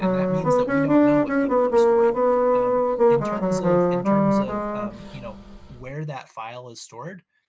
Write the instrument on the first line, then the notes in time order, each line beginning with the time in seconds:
bassoon
0.00 F#3
0.42 B3
0.67 C#4
0.87 D4
1.27 C#4
1.48 B3
1.70 A#3
2.13 B3
2.97 A#3
3.19 G#3
3.40 F#3
3.62 F3
4.03 G3
4.46 G#3